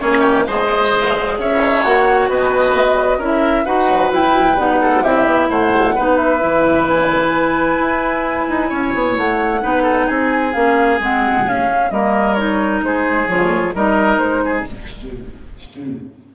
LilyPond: <<
  \new Staff \with { instrumentName = "flute" } { \time 4/4 \tempo 4 = 131 cis''4 dis''2 e''4 | fis''4 dis''2 e''4 | fis''4 g''4 fis''4 e''4 | fis''4. e''4. gis''4~ |
gis''1 | fis''2 gis''4 f''4 | fis''4 f''4 dis''4 cis''4 | c''4 cis''4 dis''4 c''4 | }
  \new Staff \with { instrumentName = "oboe" } { \time 4/4 gis'8 g'8 c''2 cis''4~ | cis''4 b'2 ais'4 | b'2~ b'8 a'8 g'4 | c''4 b'2.~ |
b'2. cis''4~ | cis''4 b'8 a'8 gis'2~ | gis'2 ais'2 | gis'2 ais'4. gis'8 | }
  \new Staff \with { instrumentName = "clarinet" } { \time 4/4 cis'4 gis'2. | fis'2. e'4 | fis'4 e'4 dis'4 e'4~ | e'4 dis'4 e'2~ |
e'1~ | e'4 dis'2 cis'4 | c'4 cis'4 ais4 dis'4~ | dis'4 f'4 dis'2 | }
  \new Staff \with { instrumentName = "bassoon" } { \time 4/4 ais4 gis2 cis'4 | ais4 b2 cis'4 | dis'4 e'4 b4 c'8 b8 | a4 b4 e2~ |
e4 e'4. dis'8 cis'8 b8 | a4 b4 c'4 ais4 | gis4 cis'4 g2 | gis4 f4 g4 gis4 | }
>>